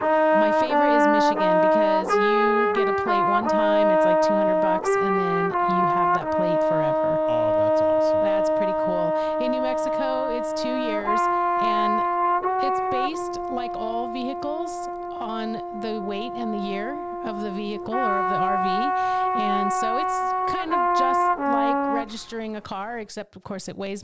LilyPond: \new Staff \with { instrumentName = "trombone" } { \time 4/4 \tempo 4 = 87 dis'4 d'4 dis'4 gis'4 | g'8 f'8 dis'2 g'4 | f'4 dis'2.~ | dis'1 |
f'2 fis'4 f'4~ | f'1~ | f'2 fis'2~ | fis'2 f'4 cis'4 | }